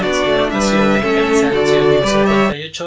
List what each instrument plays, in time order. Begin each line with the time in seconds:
0.00 cello B3, viola D4, violin F#4 D5
0.26 cello A3
0.50 cello G3, violin B4 E5
1.01 cello A3, viola C#4, violin A4
1.51 cello D3, viola F#4, violin D5
2.03 cello G3, viola G4, violin B4
2.25 violin C#5 E5